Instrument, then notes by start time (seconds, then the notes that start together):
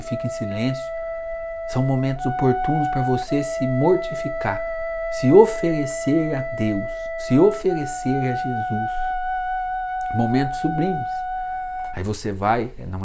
flute
0.00 E5
2.15 F#5
3.27 E5
7.63 F#5